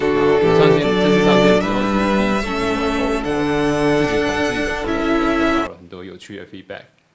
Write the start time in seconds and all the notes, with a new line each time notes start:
0.00 D3 D4 F#4 A4
0.41 E3 G4
0.81 F#3 A4 D5
1.60 G3 B4 E5
2.43 A3 C#4 A4
3.23 D3 D4 F#5
4.04 D4
4.85 C#4 E4 E5